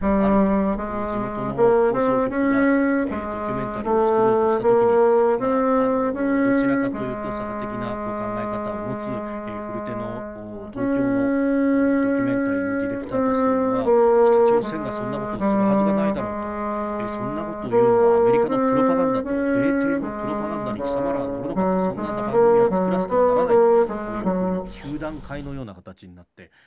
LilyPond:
\new Staff \with { instrumentName = "bassoon" } { \time 4/4 \tempo 4 = 78 g4 gis4 ais8 c'8 cis'4 | gis4 a4 ais4 c'4 | cis'4 gis2.~ | gis2 cis'2~ |
cis'4 c'4 ais4 gis4 | g4 gis2 ais4 | c'4 cis'4 gis4 cis4 | fis8 gis8 ais8 fis8 b8 ais8 gis8 fis8 | }